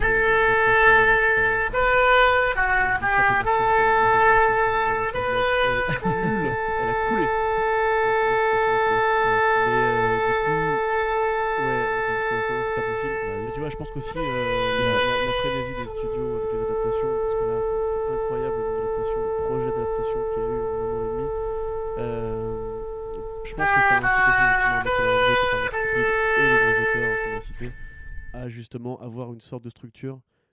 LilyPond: \new Staff \with { instrumentName = "oboe" } { \time 4/4 \tempo 4 = 70 a'2 b'4 fis'8 g'8 | a'2 b'4 a'4~ | a'1~ | a'1~ |
a'8 b'2 a'4.~ | a'1~ | a'2.~ a'8 g'8 | fis'4 b'4 a'2 | }